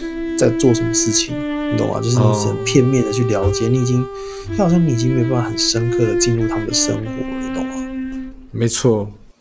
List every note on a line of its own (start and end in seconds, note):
0.00 1.28 E4
1.28 1.91 D4
1.91 4.47 G4
4.48 5.73 E4
5.73 6.37 F4
6.39 6.69 E4
6.69 7.01 D4
7.04 8.32 C4